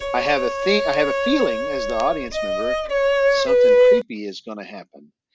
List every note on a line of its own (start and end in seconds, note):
0.00 2.30 C#5
2.31 2.88 D#5
2.89 3.46 C#5
3.46 4.01 B4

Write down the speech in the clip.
I have a thing, I have a feeling as the audience member, something creepy is going to happen